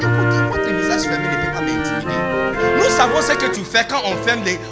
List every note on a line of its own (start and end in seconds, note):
0.00 0.51 A#2
0.00 0.51 D4
0.00 0.51 F4
0.00 0.51 A#4
0.51 1.01 G3
0.51 1.03 D#4
0.51 2.03 A#4
0.51 1.02 D#5
1.01 1.52 D3
1.01 1.53 F4
1.01 1.52 F5
1.52 2.03 D#3
1.52 1.77 D#4
1.52 2.03 G5
1.77 2.02 D4
2.02 2.29 F3
2.02 2.53 C4
2.02 2.29 A4
2.02 2.52 D#5
2.31 2.55 G3
2.31 2.55 A#4
2.52 3.05 A3
2.52 3.29 F4
2.52 3.04 C5
2.52 3.03 F5
3.04 3.56 A#3
3.04 3.55 A#4
3.04 3.56 C#5
3.29 3.54 F#4